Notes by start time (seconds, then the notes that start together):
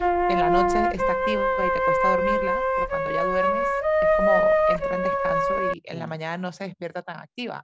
0.00 F4
0.98 C5
2.88 C#5
3.81 D#5
4.79 C#5